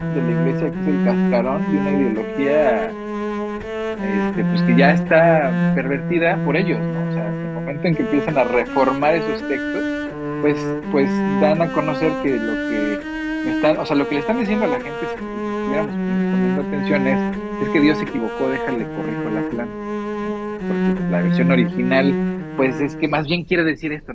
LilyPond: \new Staff \with { instrumentName = "cello" } { \time 4/4 \tempo 4 = 83 e4 fis4 g4 a4 | gis4 a8 g8 f4 e8 f8 | e2. a8 b8 | cis'8 a8 d'4 d4 g4 |
c'4 d'4 dis'4 ais4 | b8 ais8 gis4 fis4 g4 | gis4 ais4 dis4 gis4~ | gis8 fis8 f4 fis4 dis4 | }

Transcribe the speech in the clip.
de la iglesia que es el cascarón de una ideología este, pues que ya está pervertida por ellos, ¿no? O sea, en el momento en que empiezan a reformar esos textos, pues, pues dan a conocer que lo que me están, o sea, lo que le están diciendo a la gente, si estuviéramos poniendo atención, es, es que Dios se equivocó, déjale, corrijo la planta, ¿no? Porque pues, la versión original pues es que más bien quiere decir esto,